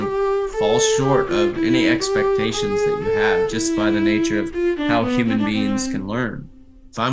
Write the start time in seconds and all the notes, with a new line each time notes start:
0.00 G4
0.53 A4
1.02 G4
1.28 F4
1.55 E4
1.99 G4
2.53 G#4
3.02 A4
3.51 E4
4.53 F4
4.77 D4
5.01 B3
5.26 C4
5.38 D4
5.52 C4